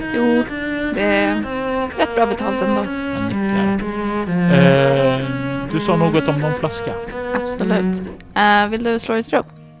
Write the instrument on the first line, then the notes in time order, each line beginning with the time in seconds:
cello
0.00 D#4
0.48 D4
0.97 D#4
1.43 C4
1.91 A#3
2.38 C4
2.84 C#4
3.31 G3
3.81 G#3
4.27 F3
4.74 A#3
4.96 C4
5.21 C#4
5.69 G#3
6.15 C#4
6.41 B3
6.60 A#3
7.11 B3
7.58 F#3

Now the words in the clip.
Jo, det är rätt bra betalt ändå. Han nickar. Eh, du sa något om någon flaska? Absolut. Uh, vill du slå dig till ro?